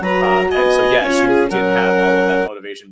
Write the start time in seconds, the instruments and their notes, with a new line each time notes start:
0.00 bassoon F#3, horn F#4, violin B4, clarinet A#5
0.23 violin A#4
0.49 bassoon B3, violin D#5, clarinet G#5
1.01 bassoon C#4, horn F4, violin C#5
1.27 violin G#4
1.49 bassoon F#3, horn C#4, violin A#4, clarinet F#5